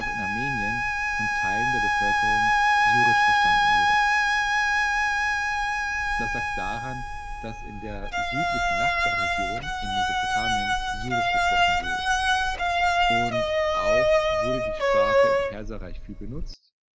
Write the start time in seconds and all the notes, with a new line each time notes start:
0.00 G#5
8.11 F5
9.62 F#5
11.09 F5
11.82 F#5
12.59 F5
13.31 D#5
14.79 C#5